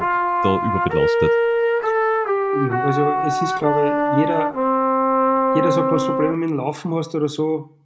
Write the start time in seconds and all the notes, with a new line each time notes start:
0.00 F4
0.90 A#4
1.82 A4
2.26 G4
2.71 F#4
3.62 D4
4.53 C4